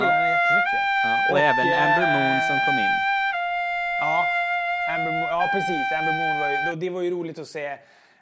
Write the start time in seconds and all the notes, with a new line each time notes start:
0.00 F5
0.65 G5
1.35 A5
2.00 G5
3.32 F5
5.39 G5